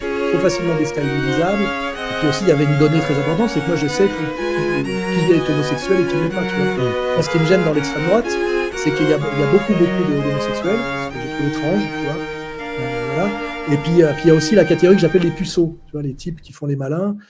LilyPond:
<<
  \new Staff \with { instrumentName = "violin" } { \time 4/4 \tempo 4 = 124 cis''2 fis''4 f''4 | fis''4 f''2 fis''4~ | fis''4 gis''4 ais''4 gis''4~ | gis''4 fis''4 dis''4 f''4 |
fis''4 gis''4 fis''4 f''4 | dis''2 f''4 g''4~ | g''2 f''2~ | f''4 g''2. | }
  \new Staff \with { instrumentName = "violin" } { \time 4/4 gis'4 ais'4. c''8 cis''4 | dis''4 cis''2. | b'2 ais'4 dis''4 | cis''8 b'8 ais'4 b'2 |
ais'4 gis'4 ais'8 c''8 cis''4~ | cis''4 c''4 cis''4 ais'4~ | ais'1~ | ais'1 | }
  \new Staff \with { instrumentName = "viola" } { \time 4/4 f'2 fis'4 gis'4~ | gis'2. cis'4 | dis'4 f'4 fis'2 | f'4 fis'2 gis'4 |
cis'8 dis'8 f'4 fis'4 gis'4 | ais'4 gis'2 dis'4~ | dis'2 d'2~ | d'4 dis'2. | }
  \new Staff \with { instrumentName = "cello" } { \time 4/4 cis'4 ais4 dis'4 cis'4 | c'4 cis'4 b4 ais4 | b8 ais8 gis4 fis4 b4 | cis'4 fis4 b4 ais8 gis8 |
ais8 c'8 cis'8 c'8 ais4 gis4 | fis4 gis4 cis4 dis4~ | dis2 ais2~ | ais4 dis'4 dis2 | }
>>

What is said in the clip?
trop facilement déstabilisable. Et puis aussi, il y avait une donnée très importante, c'est que moi, je sais tout, qui, euh, qui, est homosexuel et qui ne l'est pas, tu vois. Mm. Moi, ce qui me gêne dans l'extrême droite, c'est qu'il y, y a, beaucoup, beaucoup d'homosexuels, ce que je trouve étrange, tu vois. Euh, voilà. Et puis, puis, il y a aussi la catégorie que j'appelle les puceaux, tu vois, les types qui font les malins.